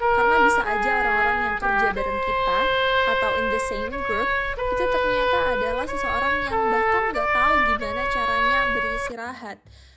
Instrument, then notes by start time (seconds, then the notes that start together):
oboe
0.00 A#4
0.64 G#4
1.60 G4
1.95 C5
3.90 C#5
4.57 B4
5.87 C#5
6.50 A4
7.14 D5
7.79 C#5